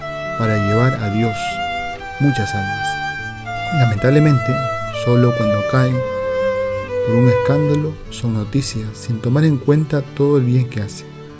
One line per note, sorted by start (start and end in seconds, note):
0.00 0.98 E5
1.00 1.98 F5
1.99 3.45 G5
3.45 3.94 F5
3.97 4.93 E5
4.93 5.91 D5
5.92 6.88 C5
6.88 7.86 B4